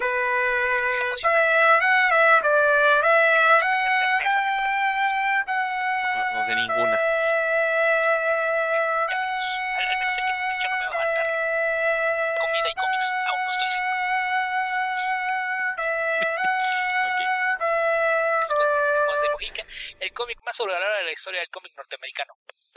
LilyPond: \new Staff \with { instrumentName = "trumpet" } { \time 4/4 \tempo 4 = 99 b'2 e''4 fis''8 e''8 | d''4 e''4 fis''4 g''4~ | g''4 fis''2 e''4~ | e''2. fis''4~ |
fis''2 e''2~ | e''4 fis''2.~ | fis''2 e''4 fis''4~ | fis''4 e''4. d''4. | }